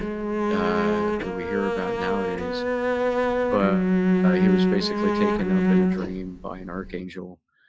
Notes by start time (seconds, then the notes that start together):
0.00 G#3
1.22 A#3
2.38 B3
3.61 F#3
4.79 G#3
5.39 F#3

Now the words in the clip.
that we hear about nowadays, but uh, he was basically taken up in a dream by an archangel,